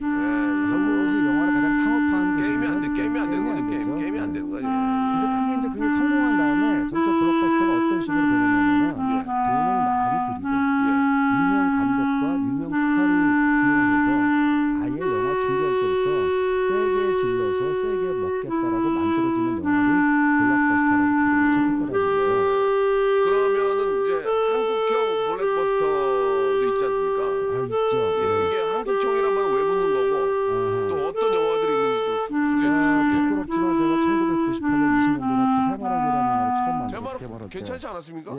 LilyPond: \new Staff \with { instrumentName = "clarinet" } { \time 4/4 \tempo 4 = 52 d'1 | c'4 d'4 e'4 d'8. c'16 | b4 cis'2 d'4~ | d'4 fis'2. |
e'4 d'2 g'4~ | g'4 a'4 g'2 | a'4 g'2 a'4 | d'4 e'4 d'8 c'8 b4 | }